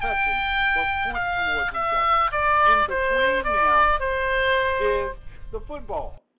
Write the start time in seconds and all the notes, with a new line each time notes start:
0.00 G5
1.14 F5
1.73 E5
2.31 D5
2.89 C5
3.44 D5
3.99 C5